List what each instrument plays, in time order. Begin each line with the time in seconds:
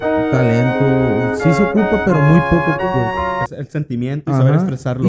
0.00 tuba D#4, trombone D#4, horn A#4, trumpet F#5
0.33 tuba C#4
0.67 tuba C4, horn G#4
1.39 trombone C#4, tuba C#4, trumpet F5
1.75 trombone D#4, trumpet F#5
2.07 tuba C#3, trombone F4, horn C#5, trumpet G#5
2.78 tuba F#3, trombone F#4, trumpet A#5
3.16 trombone F4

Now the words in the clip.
talento. Sí se ocupa, pero muy poco, pues. Es el sentimiento y saber expresarlo.